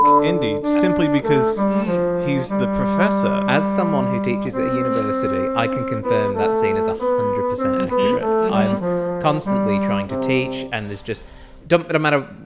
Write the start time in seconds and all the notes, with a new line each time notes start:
0.00 D3
0.61 D4
1.22 A3
1.56 G3
1.85 F3
2.49 G3
4.52 C4
6.02 B3
6.33 A3
6.99 B3
7.57 C4
7.88 B3
8.20 A3
8.51 G3
8.79 F3
9.45 G3
10.07 C3